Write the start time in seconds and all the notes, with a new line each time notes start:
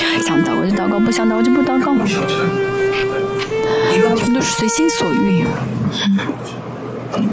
0.00 E4
0.71 F4
2.09 G4
3.49 A4
4.16 A#4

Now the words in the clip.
想祷告就祷告，不想祷告就不祷告，全都是随心所欲。